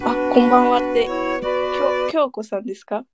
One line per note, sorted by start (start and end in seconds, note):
0.00 2.11 B3
0.00 1.05 D4
0.00 1.40 F#4
0.00 1.04 B4
1.06 1.40 E4
1.06 1.41 C#5
1.40 2.10 F#4
1.40 2.11 B4
1.40 2.11 D5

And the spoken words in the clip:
あ、こんばんはって、きょ京子さんですか？